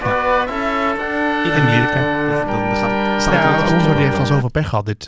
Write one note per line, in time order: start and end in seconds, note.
0.00 0.48 B3
0.00 0.48 F#4
0.00 0.49 B4
0.00 0.45 D5
0.45 0.96 C#4
0.45 0.97 E4
0.45 2.46 A4
0.45 0.95 E5
0.96 1.94 D4
0.96 4.42 D4
0.96 2.46 F#5
1.98 2.45 D3
2.45 4.42 G3
2.45 4.42 A#4
2.45 4.42 G5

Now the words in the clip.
in in Amerika. Amerika. Dat, dan gaat het, staat Ja, het Alonso die heeft al zoveel pech gehad dit,